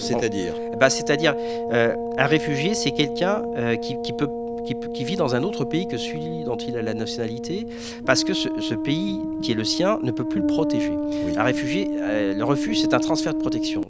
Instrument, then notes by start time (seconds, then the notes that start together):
tuba
0.00 A#3
8.03 D#4
10.35 D4
12.67 D#4